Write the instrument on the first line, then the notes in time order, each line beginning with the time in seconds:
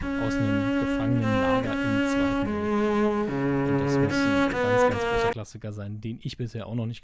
cello
0.02 C#4
1.22 C4
1.66 C#4
2.45 G#3
3.28 C#3
4.09 C#4
4.51 B3
4.92 A#3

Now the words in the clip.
aus einem Gefangenenlager im Zweiten Weltkrieg. Und das muss ein ganz, ganz großer Klassiker sein, den ich bisher auch noch nicht